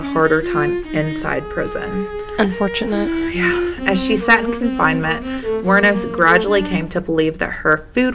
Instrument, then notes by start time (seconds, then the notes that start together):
viola
0.00 C#4
0.24 D#4
0.41 F4
0.84 D#4
1.26 G#4
2.51 A#4
2.92 E4
3.32 F4
3.78 C4
4.20 A#3
4.59 C4
5.02 A#3
5.22 C4
5.42 A3
5.64 A#3
6.27 A3
6.46 D4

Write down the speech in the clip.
harder time inside prison. Unfortunate. Yeah. As she sat in confinement, Wuornos gradually came to believe that her food